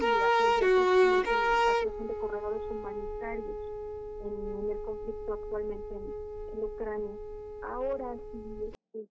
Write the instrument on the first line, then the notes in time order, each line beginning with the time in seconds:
violin
0.00 A#4
0.61 F#4
1.25 A#4
1.84 G#4